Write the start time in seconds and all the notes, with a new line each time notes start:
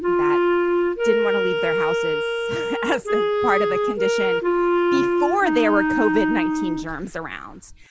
0.00 F4
0.96 A#4
3.04 G#4
3.96 A#4
4.42 F4
5.41 D#4